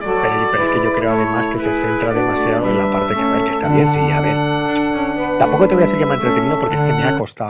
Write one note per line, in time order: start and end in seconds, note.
0.00 0.55 F#3
0.00 0.54 F#4
0.00 0.54 A4
0.00 1.03 D5
0.54 1.06 G#3
0.54 2.08 E4
0.54 1.05 B4
1.05 1.57 A3
1.05 1.56 A4
1.05 1.57 C#5
1.58 2.10 E4
1.58 2.10 G#4
1.58 2.08 B4
2.08 2.35 B3
2.08 3.12 D4
2.08 2.58 F#4
2.08 2.60 D5
2.35 2.60 A3
2.58 3.12 G3
2.58 3.10 B4
2.58 3.63 E5
3.12 3.63 A3
3.12 3.63 C#4
3.12 5.16 A4
3.63 4.66 D3
3.63 6.18 D4
3.63 5.68 F#5
4.66 4.92 D4
4.93 5.15 C#4
5.15 5.41 B3
5.15 6.19 B4
5.43 5.68 A3
5.68 6.18 G3
5.68 6.70 E5
6.18 6.69 A3
6.18 6.69 C#4
6.18 7.21 A4
6.69 7.20 D3
6.69 6.97 D4
6.69 7.21 F#5
6.97 7.21 C#4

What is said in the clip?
Pero, pero es que yo creo además que se centra demasiado en la parte que, a ver, que está bien, sí, a ver. Tampoco te voy a decir que me ha entretenido porque es que me ha costado